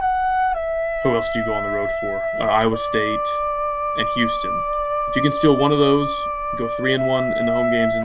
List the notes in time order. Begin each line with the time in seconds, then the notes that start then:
0.00 F#5
0.54 E5
2.71 D5
6.96 E5